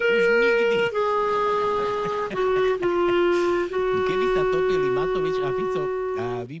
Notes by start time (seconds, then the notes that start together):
0.00 A#4
0.92 G#4
2.32 F#4
2.79 F4
3.69 F#4